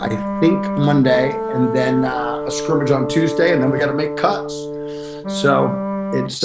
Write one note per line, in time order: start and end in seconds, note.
0.00 1.02 G3
1.02 2.07 A3
2.10 5.23 D3
5.23 6.28 G3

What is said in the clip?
I think Monday, and then uh, a scrimmage on Tuesday, and then we got to make cuts. So it's